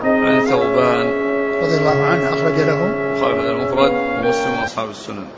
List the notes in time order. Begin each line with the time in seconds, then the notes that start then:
0.00 C4 D#4 G#4 D#5
0.45 C#4 F5
0.60 E5
1.89 C#3
3.28 C#4
3.76 B3 F5
4.20 A#3 A#4 G5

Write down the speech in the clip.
عن ثوبان. رضي الله عنه أخرج له. البخاري في الأدب المفرد ومسلم وأصحاب السنن.